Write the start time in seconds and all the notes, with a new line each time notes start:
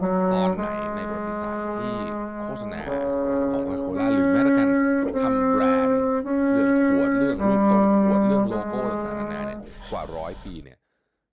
0.00 F#3
0.56 G#3
2.85 C#3
3.93 C#4
5.12 C4
6.23 C#4
7.38 G3
8.48 G#3